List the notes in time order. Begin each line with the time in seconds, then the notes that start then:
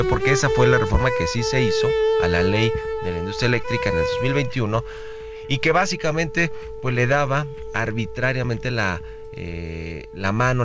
0.00 F#4
0.20 G4
0.45 A4
0.94 B4
1.36 A4
3.63 B4
4.54 A4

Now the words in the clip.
¿eh? porque esa fue la reforma que sí se hizo a la ley de la industria eléctrica en el 2021 y que básicamente pues le daba arbitrariamente la eh, la mano,